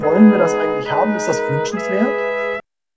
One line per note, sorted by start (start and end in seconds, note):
0.00 2.60 G#3
0.00 0.85 B3
0.00 0.86 D#4
0.00 0.84 G#4
0.84 1.71 D#4
0.84 1.29 G#4
0.84 1.71 B4
1.29 1.73 A#4
1.71 2.58 G#4
1.71 2.60 B4
1.71 2.60 E5